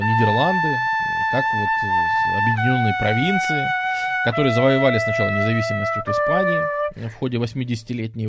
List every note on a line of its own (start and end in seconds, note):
0.00 2.57 A5
2.57 4.31 F#5
4.32 6.06 E5
6.06 6.92 D5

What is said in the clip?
Нидерланды, как вот э, объединенные провинции, которые завоевали сначала независимость от Испании в ходе 80-летней